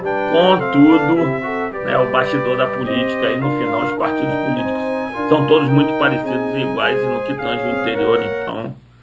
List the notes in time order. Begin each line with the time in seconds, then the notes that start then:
0.00 G3 D4 B4 G5
0.56 A3 C4 A4 F5
0.89 B3 D4
1.14 C4 E4 G4 E5
1.42 F#4 A4
1.71 G3 G4 B4 D5
2.85 C4 C5 D#5
3.39 D4 F4 A#4 F5
3.97 D#4 G5
4.27 D4
4.55 C4 C5 G#5
5.09 F4 A#4
5.15 D4
5.67 D#4 G5
6.21 C4 G#4 G#5
6.80 G#3 G#4 C5
7.38 C#4 C#5 F5
7.68 C4
7.93 A#3 A#4 F#5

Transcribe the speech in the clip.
Contudo, né, o bastidor da política aí no final os partidos políticos são todos muito parecidos e iguais e no que tange o interior, então